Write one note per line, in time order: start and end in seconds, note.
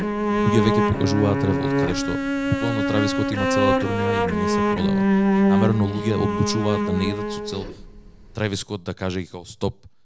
0.00 0.94 G#3
0.94 1.89 C#3
1.90 3.33 C#4
3.35 3.81 C4
3.81 4.29 A#3
4.29 4.77 G#3
4.78 5.70 G3
5.70 7.61 G#3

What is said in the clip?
луѓе веќе покажуваат револт каде што буквално Травис Скот има цела турнеја и не се продава. Намерно луѓе одлучуваат да не едат со цел Травис Скот да каже и као стоп